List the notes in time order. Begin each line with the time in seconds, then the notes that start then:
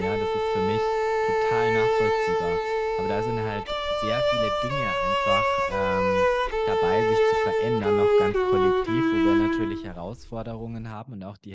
0.00 A4
3.66 D5
4.70 C#5
5.70 B4
6.51 A4
7.83 G#4
8.34 F#4
8.86 E4